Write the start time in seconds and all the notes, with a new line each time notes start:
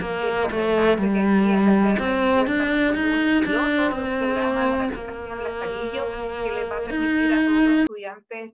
0.00 A#3
0.51 A3
0.97 G3
1.99 C4
2.46 D4
2.94 D#4
3.45 D4
3.91 C4
4.94 A#3
6.90 D#4